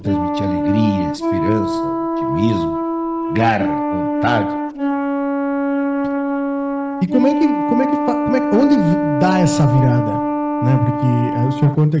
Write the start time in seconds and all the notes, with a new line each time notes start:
0.00 D4
1.17 E4
3.53 D4
4.71 C#4
7.05 D4